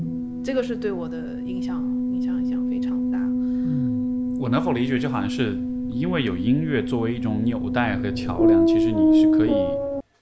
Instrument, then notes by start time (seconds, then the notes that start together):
tuba
0.00 B3
8.38 E4
8.90 D#4
9.47 C#4